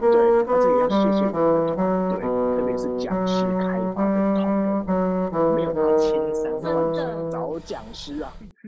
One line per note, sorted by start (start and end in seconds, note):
0.00 0.44 A#3
0.46 0.89 B3
0.89 1.32 G3
1.32 1.76 E3
1.76 2.19 F#3
2.19 3.07 B2
3.09 3.95 F#3
3.95 4.83 G3
4.86 5.31 F#3
5.31 5.73 E3
5.73 6.61 D#3
6.61 7.49 E3